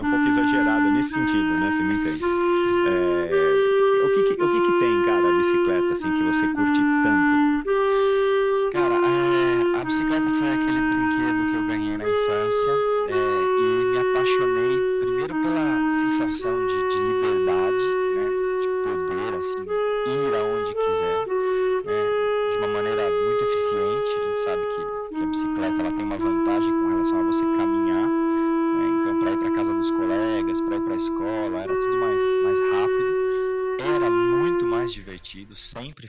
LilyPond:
\new Staff \with { instrumentName = "clarinet" } { \time 4/4 \tempo 4 = 55 d'4 dis'4 f'4 g'4 | f'4. dis'8 d'4 g'4 | f'4 dis'2 gis'4 | fis'2 dis'4 fis'4~ |
fis'2 gis'4 a'8 fis'8 | gis'2. dis'4 | e'1~ | e'4 fis'2 f'4 | }